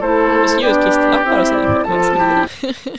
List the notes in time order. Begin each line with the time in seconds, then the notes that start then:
0.00 A3 E4 A4 C5
0.61 B3 D4 G4 D5
1.23 C4 E4 E5
1.53 D5
1.83 F3 F4 A4 A5
2.16 E4 G4